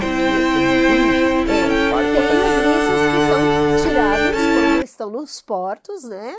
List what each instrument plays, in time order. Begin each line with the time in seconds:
0.00 cello C4, viola E4, violin C5 G5
1.45 cello C#4, violin A4 A5
1.68 violin G5
1.92 viola D4, cello D4, violin F#5
2.88 cello D3
3.87 cello D4
4.11 violin G5
4.32 cello C#4, viola E4, violin A5